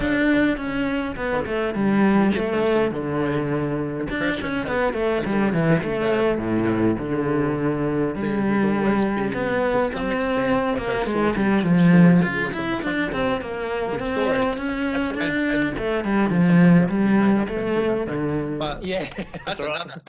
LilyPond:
\new Staff \with { instrumentName = "cello" } { \time 4/4 \tempo 4 = 103 d'4 cis'4 b8 a8 g4 | a4 d2 d'8 cis'8 | b8 a8 g8 e8 a4 a,4 | d2 g2 |
b4 c'4. ais8 gis8 g8 | f4 f'8 e'8 d'8 c'8 ais4 | c'4 cis'4 d'4 a8 g8 | f4 g4 a4 d4 | }